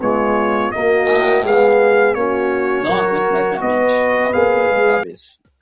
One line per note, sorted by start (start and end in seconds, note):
0.00 0.73 G#3
0.00 0.72 B3
0.00 0.74 F4
0.00 0.71 C#5
0.71 1.45 A#3
0.71 1.42 A#3
0.71 1.45 F#4
0.71 1.43 D#5
1.42 2.14 G#3
1.42 2.16 B3
1.42 2.17 G#4
1.42 2.14 F5
2.14 2.87 A#3
2.14 2.88 C#4
2.14 2.86 F#4
2.14 3.59 C#5
2.86 3.61 F#3
2.86 4.32 F#4
2.86 3.58 A#4
3.61 4.33 B3
3.61 5.03 B4
3.61 4.33 D#5
4.32 4.70 A#3
4.32 5.03 G#4
4.32 5.03 F5
4.70 5.03 G#3